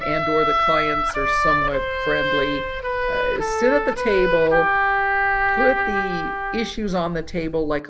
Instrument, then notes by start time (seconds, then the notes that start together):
oboe
0.00 E5
1.13 D5
1.72 C5
2.83 B4
3.39 A4
3.96 B4
4.50 G4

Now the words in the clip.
and or the clients are somewhat friendly, uh, sit at the table, put the issues on the table like